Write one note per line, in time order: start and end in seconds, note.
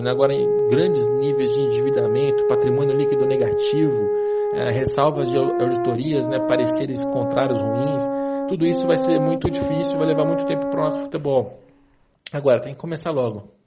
0.00 5.14 G#4
5.14 5.99 F4
6.01 6.85 D#4
6.85 8.57 C#4
8.58 9.41 C4
9.41 11.13 C#4